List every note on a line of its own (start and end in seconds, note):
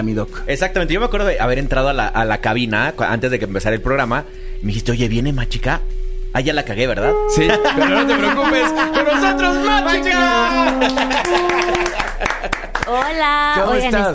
0.00 6.98 F#4
6.99 7.68 G#4
7.68 8.38 C#4
8.41 9.07 D#4
9.07 10.12 C#4
10.12 10.30 C4
10.30 10.47 A#3
10.48 11.18 C4
11.21 11.91 F4